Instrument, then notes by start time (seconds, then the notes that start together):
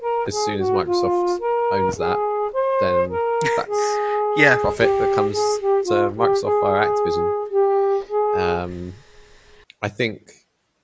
saxophone
0.00 A#4
0.29 G#4
0.56 F#4
0.83 F4
1.38 A#4
1.95 G#4
2.52 C5
3.08 A#4
3.65 G#4
4.76 G4
5.30 G#4
5.59 G4
5.83 F4
6.15 G4
6.41 G#4
7.48 G4
8.07 G#4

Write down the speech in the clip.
as soon as Microsoft owns that, then that's Yeah, profit that comes to Microsoft via Activision. Um, I think,